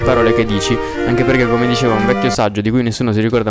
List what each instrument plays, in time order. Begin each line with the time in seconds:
0.00 double bass A#3, viola F4 A#4, flute D5
0.44 viola D#4 G4, flute A#4
0.50 double bass D#4
0.92 double bass D4, viola F4 A#4, flute F5
1.17 double bass C4, viola C5
1.39 double bass A#3, viola A#4 D5
1.62 double bass G#3
1.88 double bass G3, viola B4, flute G5
2.13 flute F5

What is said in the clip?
parole che dici, anche perché come diceva un vecchio saggio di cui nessuno si ricorda